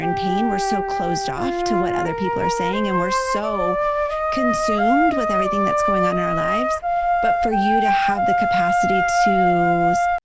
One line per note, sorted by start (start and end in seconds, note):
0.00 1.36 G4
1.36 2.05 F4
2.05 2.72 A#4
2.72 3.40 C5
3.41 4.09 D5
4.09 4.77 D#5
4.77 5.11 F5
5.11 5.45 D#5
5.45 6.10 D5
6.10 6.78 D#5
6.82 7.50 F5
7.50 8.15 G5
8.15 10.18 F5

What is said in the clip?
in pain, we're so closed off to what other people are saying and we're so consumed with everything that's going on in our lives. But for you to have the capacity to